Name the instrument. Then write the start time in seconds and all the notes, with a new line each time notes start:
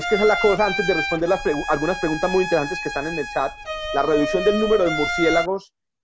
violin
0.00 F5
0.58 G5
1.25 G#5
3.65 D#5
4.86 F5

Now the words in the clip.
es que esa es la cosa, antes de responder las algunas preguntas muy interesantes que están en el chat, la reducción del número de murciélagos,